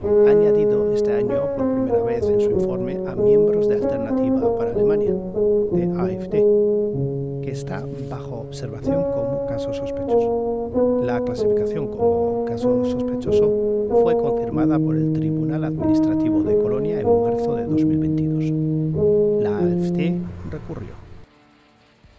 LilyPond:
\new Staff \with { instrumentName = "tuba" } { \time 4/4 \tempo 4 = 95 gis2 cis'8 c'8 ais8 gis8 | fis4 gis4 cis'8 c'8 ais8 gis8 | fis8 gis8 f8 fis8 gis4 cis4~ | cis2 cis'2 |
ais4 b4 gis4 ais4 | b4 gis4 ais4 dis4~ | dis4 dis'4 gis4 ais4 | dis2 gis4 f4 | }